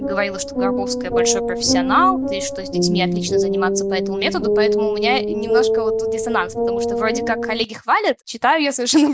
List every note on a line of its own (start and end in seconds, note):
0.00 0.55 C#4
0.55 1.09 B3
1.11 1.65 A#3
1.67 2.22 C4
2.22 2.72 C#4
2.72 3.27 F3
3.29 4.38 G3
4.40 5.46 G#3
5.46 6.55 A3
6.55 7.64 A#3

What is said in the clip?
Говорила, что Горбовская большой профессионал, и что с детьми отлично заниматься по этому методу, поэтому у меня немножко вот тут диссонанс, потому что вроде как коллеги хвалят, читаю я совершенно